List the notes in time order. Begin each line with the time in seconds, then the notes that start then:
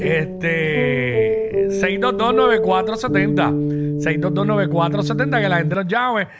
0.00 F#3
0.74 B3
1.12 A3
1.51 G3
2.27 A3
3.07 D3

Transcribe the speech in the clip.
Este 6229470. 6229470, que la gente nos llame.